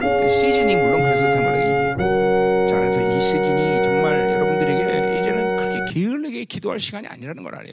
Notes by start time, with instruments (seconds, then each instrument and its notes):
0.00 tuba C#4, trombone C#4, horn G#4, trumpet F5
0.98 tuba C#3
1.97 tuba F#3, horn A#4, trumpet F#5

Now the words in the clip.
그래서 시즌이 물론 그래서 그런 걸 얘기해요. 자, 그래서 이 시즌이 정말 여러분들에게 이제는 그렇게 게을르게 기도할 시간이 아니라는 걸 알아요.